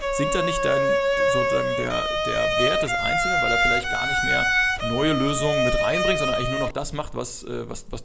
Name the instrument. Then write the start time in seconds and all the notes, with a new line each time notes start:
violin
0.00 C#5
1.90 D#5
2.87 F5
3.83 F#5
4.79 D#5